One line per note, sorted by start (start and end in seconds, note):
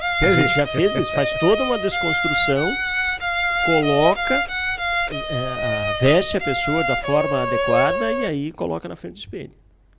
0.00 0.64 F5
0.64 1.90 D#5
1.90 2.54 F5
2.55 3.19 F#5
3.20 3.82 F5
3.82 4.14 D#5
4.15 4.47 F5
4.48 4.78 F#5
4.78 5.09 F5
5.11 6.39 D#5
6.40 7.03 F5
7.03 8.29 C#5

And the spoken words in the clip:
Teve? A gente já fez isso, faz toda uma desconstrução, coloca, é, veste a pessoa da forma adequada e aí coloca na frente do espelho.